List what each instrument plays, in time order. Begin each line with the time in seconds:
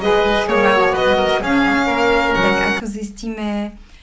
0.00 double bass G#3, saxophone G#4, oboe B4, violin D#5
0.47 double bass A#3, oboe C#5, violin C#5
0.71 saxophone F#4
0.92 double bass B3, oboe B4, violin D#5
1.16 oboe A#4
1.40 double bass C#4, saxophone C#4, oboe G#4, violin F5
1.86 double bass A#3, oboe A#4
2.34 double bass F#3, violin F#5